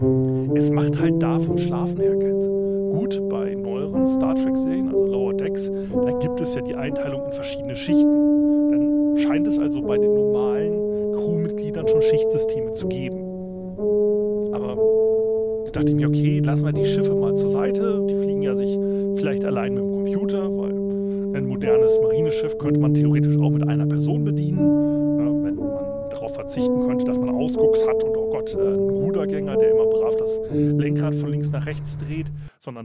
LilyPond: \new Staff \with { instrumentName = "tuba" } { \time 4/4 \tempo 4 = 61 c8 d8 e8 f8 g2 | c'4 g4 b4 cis'4 | d'2 gis2 | a4 fis4 gis4 a4 |
d4 g2.~ | g2 a4 d4~ | d4 d'4 cis'4 b4 | a4 g4 a4 d4 | }